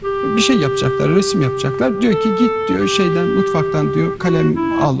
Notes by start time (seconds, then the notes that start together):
0.02 G4
2.08 A4
2.78 G4
4.19 F#4
4.53 E4